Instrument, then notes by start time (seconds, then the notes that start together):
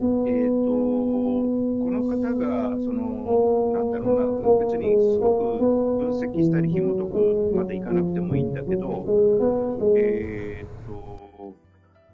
tuba
0.00 B3
3.26 A#3
4.03 B3
4.43 A#3
4.82 G#3
5.21 A#3
5.58 B3
6.34 E3
6.71 F#3
7.13 G#3
7.51 F#3
7.89 F3
8.30 C#3
8.66 F#3
9.06 G#3
9.39 B3
9.79 G#3